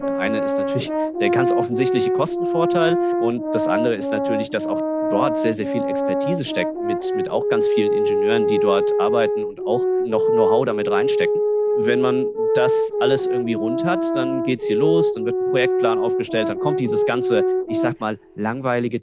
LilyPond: \new Staff \with { instrumentName = "horn" } { \time 4/4 \tempo 4 = 107 cis'4. dis'8 f'4 fis'4 | f'2 dis'4 cis'4 | dis'2 cis'4. dis'8 | f'8 fis'8 gis'2.~ |
gis'4 fis'4 a'4 gis'4~ | gis'2 a'4 gis'8 fis'8 | e'2 gis'4 fis'4~ | fis'4 e'8 fis'8 gis'8 fis'4 e'8 | }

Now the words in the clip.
Der eine ist natürlich der ganz offensichtliche Kostenvorteil und das andere ist natürlich, dass auch dort sehr, sehr viel Expertise steckt mit, mit auch ganz vielen Ingenieuren, die dort arbeiten und auch noch Know-how damit reinstecken wenn man das alles irgendwie rund hat, dann geht's hier los, dann wird ein Projektplan aufgestellt, dann kommt dieses ganze, ich sag mal, langweilige